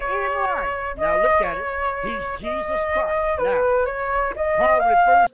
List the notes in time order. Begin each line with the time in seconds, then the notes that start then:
0.00 C#5
0.97 D#5
1.43 C#5
2.43 D#5
3.37 B4
3.85 C#5
4.35 D#5
4.79 F5